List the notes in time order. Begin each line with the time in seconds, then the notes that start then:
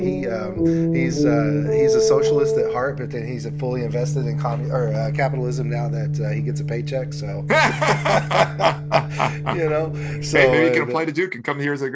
0.00 F#3
0.56 E3
1.10 D3
1.66 A3
2.76 D3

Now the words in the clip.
He um, he's uh, he's a socialist at heart, but then he's fully invested in commun- or uh, capitalism now that uh, he gets a paycheck. So you know, so hey, maybe he can apply to Duke and come here as a